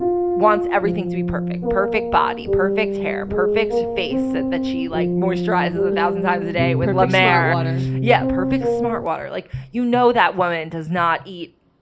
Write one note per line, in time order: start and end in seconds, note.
0.00 0.81 F4
0.81 1.62 F3
1.62 2.44 A#3
2.45 3.28 G3
3.30 3.69 G#3
3.69 4.10 A#3
4.10 4.92 C4
4.92 5.74 F3
5.74 6.56 G3
6.57 8.20 C3
8.20 8.60 C4
8.60 9.01 A#3